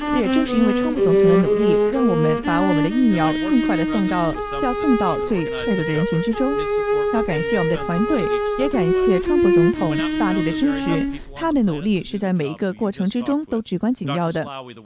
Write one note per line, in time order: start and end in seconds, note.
0.00 0.23 D4
0.23 0.46 C4
0.46 0.95 B3
0.97 1.43 G3
1.43 1.92 G#3
1.94 2.43 A#3
2.43 2.90 D4
2.90 4.34 D#4
4.34 5.31 G#4
5.35 6.33 A#4
6.33 7.29 G#4
7.29 7.76 A#4
7.76 8.73 G#4
8.73 9.22 F#4
9.25 9.74 F4
9.74 10.66 D#4
10.66 11.15 C#4